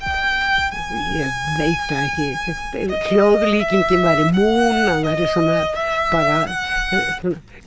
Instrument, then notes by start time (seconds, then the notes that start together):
violin
0.00 G5
0.71 G#5
2.88 D#5
3.59 E5
4.33 F#5
5.03 D#5
5.75 E5
6.46 F#5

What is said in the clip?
Ég veit það ekki. Hljóðlíkingin væri mún hann væri svona bara eh, svona,